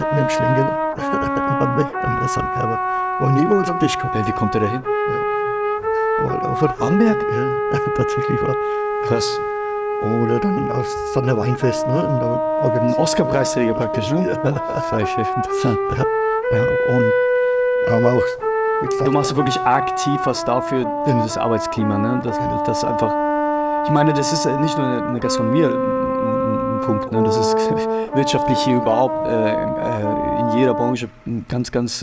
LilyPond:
\new Staff \with { instrumentName = "trombone" } { \time 4/4 \tempo 4 = 62 dis'4 cis'4 fis'2~ | fis'4 gis'4 a'8 fis'8 gis'4~ | gis'1 | dis'2. e'8 fis'8 |
g'8 a'8 b'2 a'8 g'8 | fis'4 e'8 d'8 e'8 cis'8 d'4~ | d'2 c'2 | a4 d'4 dis'4 d'4 | }